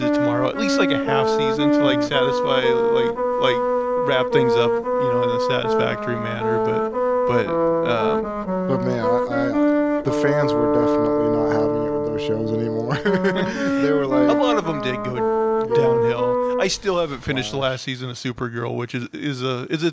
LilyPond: \new Staff \with { instrumentName = "bassoon" } { \time 4/4 \tempo 4 = 115 d'4 cis'4 a4 d'4 | b4 ais4 b2~ | b16 ais4 b4. a8 gis8.~ | gis16 a4 b4 e4 a8 gis16~ |
gis16 fis4 b8 cis'8 d'4 d8.~ | d1~ | d4 fis4 cis'4 d'4 | gis4 a4 ais4 b4 | }